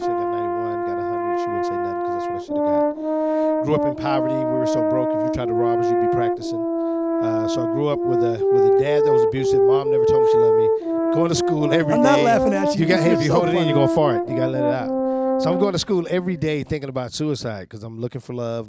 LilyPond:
\new Staff \with { instrumentName = "horn" } { \time 4/4 \tempo 4 = 122 f'1~ | f'4 d'4 dis'4. d'8 | dis'2. f'4~ | f'4 e'2. |
f'4 g'4 a'4 g'4 | a'2 e'4 f'8 e'8 | d'4 c'8 d'8 e'4 f'8 e'8~ | e'8 f'8 e'8 d'8 c'2 | }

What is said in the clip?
Should have got a 91. Got a 100. She wouldn't say nothing because that's what I should have got. Grew up in poverty. We were so broke. If you tried to rob us, you'd be practicing. Uh, so I grew up with a with a dad that was abusive. Mom never told me she loved me. Going to school every I'm not laughing at you. You got hey, if you so hold it in, you're gonna fart. You gotta let it out. So I'm going to school every day thinking about suicide because I'm looking for love.